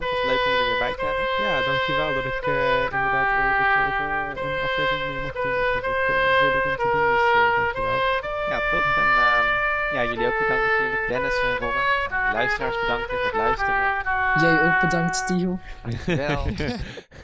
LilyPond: \new Staff \with { instrumentName = "oboe" } { \time 4/4 \tempo 4 = 124 b'2 c''2~ | c''4 b'4 g'2~ | g'4 c''2 b'4 | c''2 ais'2 |
c''4 d''2.~ | d''4 a'2 b'4 | cis''4 fis'8 gis'8 ais'4 b'8 a'8 | g'4 fis'2. | }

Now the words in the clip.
Het was leuk om je er weer bij te hebben. Ja, dankjewel dat ik uh, inderdaad ook weer even een aflevering mee mocht doen. Ik vond het ook uh, heel leuk om te doen, dus uh, dankjewel. Ja, top. En um, ja, jullie ook bedankt natuurlijk. Dennis en Robbe. Uh, de luisteraars bedankt weer voor het luisteren. Jij ook bedankt, Tigo. Dankjewel.